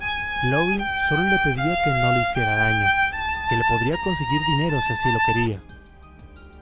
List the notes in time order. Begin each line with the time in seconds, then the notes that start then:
0.00 G#5
0.78 G5
1.57 F5
2.34 G5
3.12 A5
3.92 A#5
4.69 A5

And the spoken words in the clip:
Lori solo le pedía que no le hiciera daño, que le podría conseguir dinero si así lo quería.